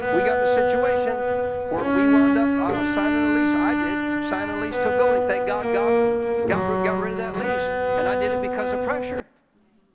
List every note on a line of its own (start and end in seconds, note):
0.00 1.79 B3
1.80 2.69 C#4
2.70 4.71 D4
4.71 5.61 B3
5.61 6.51 A#3
6.51 7.40 F#3
7.40 9.19 B3